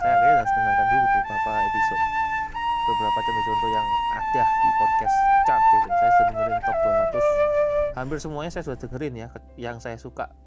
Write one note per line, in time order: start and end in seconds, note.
0.00 0.42 F5
0.44 1.23 G5
1.23 2.49 A5
2.53 4.18 A#5
4.18 5.02 A5
5.03 5.43 G5
5.43 5.85 A5
5.88 6.30 F5
6.33 6.48 E5
6.48 6.59 F5
6.62 6.72 G5
6.72 7.12 E5
7.12 7.96 D5